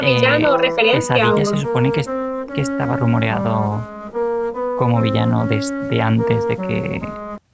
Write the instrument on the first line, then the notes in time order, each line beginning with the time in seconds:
bassoon
0.01 B3
0.40 E3
0.79 B3
1.21 A#3
1.44 G#3
1.62 A#3
2.05 C4
2.47 C#4
3.29 G3
3.69 G#3
4.12 A#3
4.53 B3
4.93 C4
5.35 C#4
6.17 A#3
6.56 F#3
7.00 G#3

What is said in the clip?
Eh, villano, referencia. Pesadilla o- se supone que, es- que estaba rumoreado como villano desde antes de que